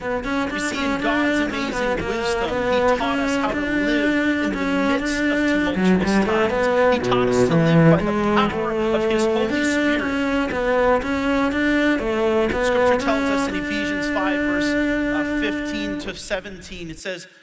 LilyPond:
\new Staff \with { instrumentName = "cello" } { \time 4/4 \tempo 4 = 120 b8 cis'8 d'8 cis'8 d'4 cis'8 b8 | ais4 b4 cis'4 d'4~ | d'4 cis'4 d'4. fis8 | g8 a8 b4 b,4 e4 |
gis4 a2 d'4 | cis'4 b4 cis'4 d'4 | a4 b4 cis'4 d'4~ | d'1 | }